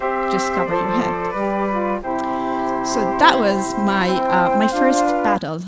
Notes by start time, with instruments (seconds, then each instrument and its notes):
0.00 bassoon C4, saxophone G4, flute C5 E5
0.65 bassoon F3, saxophone A4, flute D5
1.30 bassoon G3, saxophone G4, flute B4
1.70 saxophone F4
2.01 bassoon C3, saxophone E4, flute G4 C5
4.05 bassoon C4, flute C5 G5
4.70 bassoon D4, saxophone F4, flute F5
5.05 flute B4